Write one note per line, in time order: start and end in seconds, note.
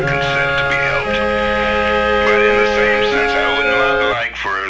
0.00 1.05 C#3
0.00 4.13 G#4
0.00 1.05 C#5
0.00 1.03 F5
1.03 3.11 G#3
1.03 3.09 C5
1.03 3.10 D#5
3.09 4.13 C#4
3.09 3.61 C#5
3.09 4.13 F5
3.63 4.13 C5